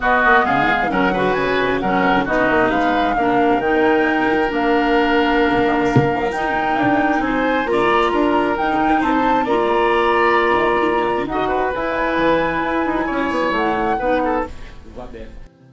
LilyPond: <<
  \new Staff \with { instrumentName = "flute" } { \time 4/4 \tempo 4 = 133 dis''4 f''4 fis''4 gis''4 | fis''4 dis''4 f''2 | g''2 f''2~ | f''2 g''2 |
gis''4 ais''2 g''4 | a''4 ais''2.~ | ais''4 fis''4 gis''2~ | gis''2 fis''2 | }
  \new Staff \with { instrumentName = "oboe" } { \time 4/4 fis'4 gis'4 ais'8 b'4. | ais'4 fis'4 b'4 ais'4~ | ais'1~ | ais'1 |
c''4 d''4 ais'2 | c''4 d''2.~ | d''4 dis''8 b'2~ b'8~ | b'4 cis''2 b'8 a'8 | }
  \new Staff \with { instrumentName = "clarinet" } { \time 4/4 b2 cis'8 fis'4. | cis'4 dis'2 d'4 | dis'2 d'2~ | d'2 dis'2~ |
dis'4 f'2 dis'4~ | dis'4 f'2.~ | f'4 fis'4 e'2~ | e'2. dis'4 | }
  \new Staff \with { instrumentName = "bassoon" } { \time 4/4 b8 ais8 gis4 fis4 cis4 | fis4 b8 ais8 gis4 ais4 | dis2 ais2~ | ais2 dis'4 d'4 |
c'4 ais4 d'4 dis'4 | c'4 ais2.~ | ais4 dis'4 e'4 e4 | e'8 dis'8 cis'8 b8 a4 b4 | }
>>